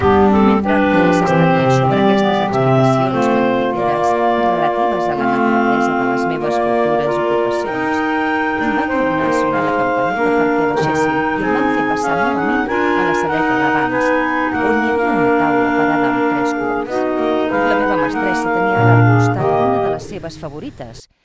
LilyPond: <<
  \new Staff \with { instrumentName = "clarinet" } { \time 4/4 \tempo 4 = 96 g'8 a'8 b'4 c''4 d''4 | e''4 c''4 d''2~ | d''16 f''2 d''4.~ d''16~ | d''16 g''2. f''8.~ |
f''4~ f''16 g''4 gis''4 f''8 fis''16~ | fis''16 gis''4 fis''4 gis''4 fis''8. | f''2. dis''4 | f''8 fis''16 gis''16 fis''8 f''4. dis''4 | }
  \new Staff \with { instrumentName = "saxophone" } { \time 4/4 d'4 g'2.~ | g'4 f'2.~ | f'2.~ f'16 ais'8.~ | ais'2~ ais'16 c''4.~ c''16~ |
c''16 ais'2 gis'4.~ gis'16~ | gis'16 ais'2 b'4 ais'8.~ | ais'2~ ais'8 gis'8 fis'4 | b'4 ais'4. gis'8 g'4 | }
  \new Staff \with { instrumentName = "clarinet" } { \time 4/4 b8 c'8 d'4 c'4. b8 | c'2 ais2~ | ais16 c'2 ais4 f'8.~ | f'16 dis'2.~ dis'8.~ |
dis'16 d'4 dis'2 cis'8 dis'16~ | dis'16 f'4 dis'2~ dis'8. | d'2. dis'4~ | dis'2 d'4 ais4 | }
  \new Staff \with { instrumentName = "double bass" } { \time 4/4 g4. f8 e8 c8 g4 | c4 a4 ais2~ | ais16 a2 ais4.~ ais16~ | ais16 dis'4. d'8 c'8 ais8 gis8.~ |
gis16 ais4 dis4 c'4 cis'8.~ | cis'16 d'4 dis'4 b4 ais8.~ | ais2. b8 ais8 | gis4 ais4 ais,4 dis4 | }
>>